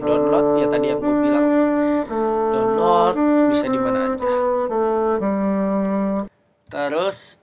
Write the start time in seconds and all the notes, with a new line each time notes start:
0.00 D3
1.00 D4
2.09 A3
3.13 D4
3.65 C4
4.19 B3
4.68 A3
5.19 G3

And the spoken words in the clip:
download ya tadi yang gue bilang download bisa di mana aja. Terus